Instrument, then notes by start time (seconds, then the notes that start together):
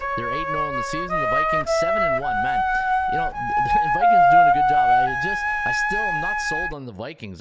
flute
0.00 C#5
1.08 D#5
1.65 E5
2.21 F#5
3.32 G#5
4.00 F5
4.53 F#5
5.06 G#5